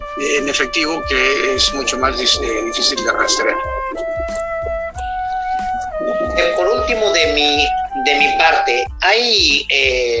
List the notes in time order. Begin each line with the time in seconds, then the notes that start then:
0.00 D5
2.95 C5
3.93 E5
4.93 F#5
5.91 D#5
6.88 E5
7.38 F#5
7.90 G5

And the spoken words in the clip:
en efectivo que es mucho más difícil de rastrear. Por último, de mi, de mi parte, hay,